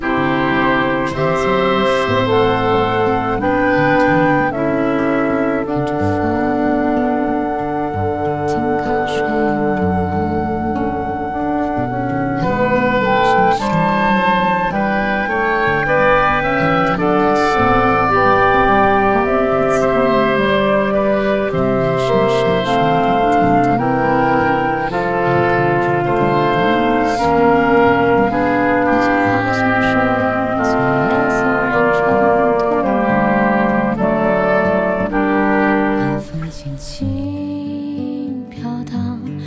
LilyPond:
<<
  \new Staff \with { instrumentName = "flute" } { \time 4/4 \tempo 4 = 53 c''4 e''4 fis''4 g''4 | e''4 fis''2.~ | fis''2.~ fis''8 g''8 | a''4 g''2 fis''4 |
g''4 e''4 d''4 e''4 | f''4 g''4 f''2~ | f''2 dis''2 | d''4 c''4 d''4 ais'4 | }
  \new Staff \with { instrumentName = "oboe" } { \time 4/4 g'4 c''2 b'4 | a'1~ | a'2. b'4 | c''4 b'8 cis''8 d''8 e''8 d''4~ |
d''4. c''4 b'8 c''4~ | c''4 ais'4 a'4 c''4 | ais'4 gis'8 g'4. f'4~ | f'4 g'4 a'4 g'4 | }
  \new Staff \with { instrumentName = "clarinet" } { \time 4/4 e'4 g'4 a'4 d'4 | e'4 d'2.~ | d'1~ | d'2 b'4 a'4 |
g'1 | c'8 d'8 e'4 f'4. dis'8 | cis'4 d'4 c'2 | ais2 a4 d'4 | }
  \new Staff \with { instrumentName = "bassoon" } { \time 4/4 c4 c'4 a4 b4 | cis'4 d'2 d4~ | d2 d'8 cis'8 b8 a8 | g8 fis8 g8 a8 b8 cis'8 d'8 c'8 |
b8 g8 c'4 g4 c'8 ais8 | a4 e4 f4 a4 | ais4 b4 c'4 a4 | ais4 g4 fis4 g4 | }
>>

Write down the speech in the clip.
吹走无数眼痛，迎着风，我不曾。湖面上闪烁的点点流萤，夜空中点点的星，那些花香树影随夜色染成透明，晚风轻轻飘荡，